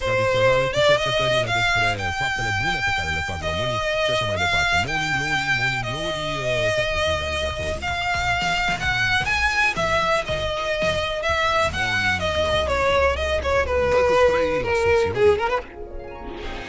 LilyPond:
\new Staff \with { instrumentName = "violin" } { \time 4/4 \tempo 4 = 123 c''4. d''8 dis''4 f''4 | g''2. dis''4~ | dis''4 f''4 g''2 | dis''1 |
f''2 fis''4 gis''4 | e''4 dis''2 e''4 | fis''4 dis''4 cis''4 dis''8 cis''8 | b'2 ais'4 gis'8 ais'16 b'16 | }